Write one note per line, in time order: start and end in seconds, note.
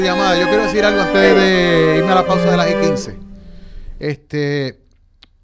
0.00 0.75 C4
0.00 0.77 D#4
0.00 0.74 C5
0.00 0.75 G#5
0.74 1.50 B3
0.74 1.51 D4
0.74 1.49 D5
0.74 1.13 G5
1.13 1.51 F5
1.50 2.25 C4
1.50 2.26 G4
1.50 2.65 C5
1.50 2.25 D#5
2.25 2.63 F3
2.25 2.62 G#4
2.25 3.00 D5
2.62 3.01 G3
2.62 3.00 G4
2.62 3.02 B4